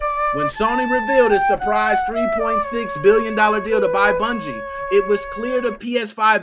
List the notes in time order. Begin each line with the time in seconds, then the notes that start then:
0.00 D5
0.54 A5
1.30 G5
1.58 F#5
2.13 E5
2.39 D5
2.63 C#5
3.69 B4
4.19 C#5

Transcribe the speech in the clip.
When Sony revealed its surprise $3.6 billion deal to buy Bungie, it was clear the PS5